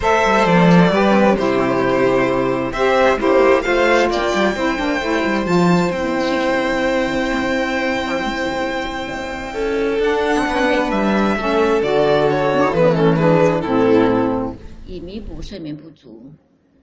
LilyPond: <<
  \new Staff \with { instrumentName = "violin" } { \time 4/4 \tempo 4 = 132 e''4 d''2 c''4~ | c''2 e''4 c''4 | f''4 g''2. | a''4 g''2.~ |
g''1~ | g''2 fis''2 | e''2 d''4 cis''4 | b'8 a'8 b'4 a'2 | }
  \new Staff \with { instrumentName = "violin" } { \time 4/4 c''2 b'4 g'4~ | g'2 c''4 g'4 | c''4 d''4 c''2~ | c''1~ |
c''1~ | c''4 a'2 b'4~ | b'4 a'2.~ | a'4 gis'4 e'2 | }
  \new Staff \with { instrumentName = "saxophone" } { \time 4/4 a'2 g'4 e'4~ | e'2 g'4 e'4 | f'2 e'8 d'8 e'4 | f'4 e'2.~ |
e'1~ | e'2 d'2~ | d'4 cis'4 fis'2 | b8 cis'8 d'4 c'2 | }
  \new Staff \with { instrumentName = "cello" } { \time 4/4 a8 g8 f4 g4 c4~ | c2 c'4 ais4 | a4 ais8 g8 c'8 ais8 a8 g8 | f4 c'2.~ |
c'1~ | c'4 cis'4 d'4 b4 | g4 a4 d2 | e2 a,2 | }
>>